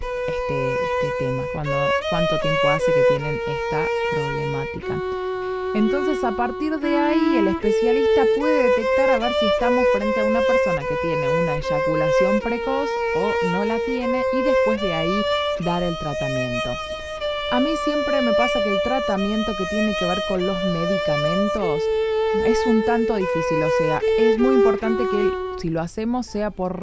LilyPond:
\new Staff \with { instrumentName = "violin" } { \time 4/4 \tempo 4 = 75 b'2 cis''8 dis''8 cis''8 b'8 | ais'2 fis'2~ | fis'8 e'4 a'4 b'8 c''8 d''8 | b'8 c''4 b'4 c''4 ais'8~ |
ais'4. c''4 d''4 dis''8~ | dis''4. d''2~ d''8 | dis''4. d''4. a'4~ | a'4 b'4 a'8 g'8 fis'4 | }